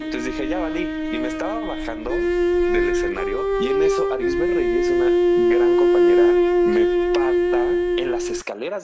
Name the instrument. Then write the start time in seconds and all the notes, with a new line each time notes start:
viola
0.00 D#4
2.09 F4
3.16 G4
4.20 F4